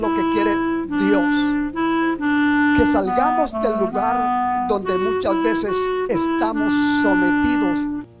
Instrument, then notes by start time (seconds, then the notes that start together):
clarinet
0.01 E4
0.88 D4
1.73 E4
2.18 D4
3.03 B3
3.51 A3
3.91 B3
4.82 F#4
5.24 E4
5.64 F#4
6.10 E4
6.51 D4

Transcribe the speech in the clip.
lo que quiere Dios. Que salgamos del lugar donde muchas veces estamos sometidos